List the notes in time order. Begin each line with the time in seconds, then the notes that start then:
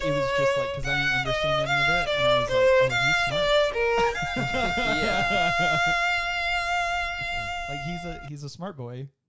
0.00 C#5
0.84 F#5
1.25 D#5
1.66 F5
2.06 D5
2.48 C5
2.89 F5
3.30 D5
3.73 A#4
4.14 F5